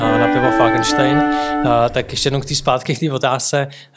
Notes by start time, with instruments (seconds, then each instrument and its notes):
0.00 tuba B3, viola D4, trumpet B4, flute G5
0.42 tuba C#4, viola E4, trumpet A4
0.86 viola D4, tuba D4, flute F#5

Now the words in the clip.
na pivo Falkenstein. Tak ještě jednou k té zpátky, k té otázce.